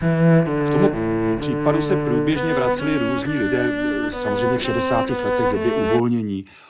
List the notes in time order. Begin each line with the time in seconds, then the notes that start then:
0.01 E3
0.46 D3
0.92 A2
1.39 D3
2.35 B3
2.78 C#4
3.25 D4
4.12 B3
4.63 C4
5.08 B3
5.54 A3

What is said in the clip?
A k tomu případu se průběžně vraceli různí lidé, eh, samozřejmě v 60. letech v době uvolnění